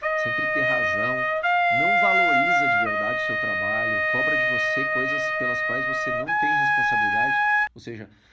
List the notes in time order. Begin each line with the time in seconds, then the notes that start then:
0.02 D#5
1.43 F5
2.85 D#5
6.26 G#5